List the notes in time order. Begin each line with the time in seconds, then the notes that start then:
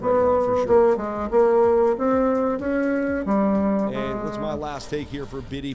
0.00 B3
0.67 A#3
0.96 G#3
1.30 A#3
1.98 C4
2.59 C#4
3.25 G3
3.93 G#3